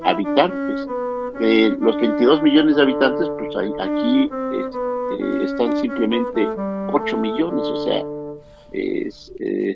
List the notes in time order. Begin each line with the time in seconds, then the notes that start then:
0.00 E4
0.23 D4
0.46 C#4
0.86 B3
1.32 C#4
1.79 D4
2.68 D3
3.82 D4
4.30 C4
4.71 B3
5.19 C#4
5.63 D4
5.86 C#4
6.09 B3
6.33 A3
6.55 G3
6.97 A3
7.46 D3